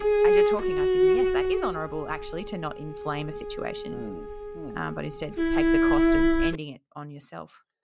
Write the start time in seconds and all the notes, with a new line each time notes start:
0.00 G#4
0.59 F#4
1.73 G#4
5.37 E4